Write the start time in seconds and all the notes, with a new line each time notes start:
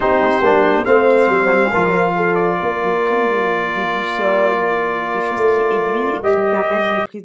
0.00 C4 D#4 G4 C5
0.41 A#3 D4
0.84 A3 C4 C5 F5
1.28 G3
1.71 F3 F4 A#4
2.16 A4
2.34 D5
2.57 A#3 A#4
5.36 A3
6.22 G3 G4 D#5